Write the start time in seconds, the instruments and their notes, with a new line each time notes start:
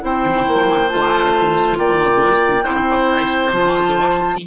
0.00 bassoon C4, clarinet E4, oboe C5, flute G5
0.47 bassoon A#3
0.88 bassoon A3, clarinet F4, flute A5
1.77 bassoon A#3, oboe D5, flute G5
2.63 bassoon C4, clarinet E4, oboe C5
3.51 bassoon F3, clarinet F4, flute A5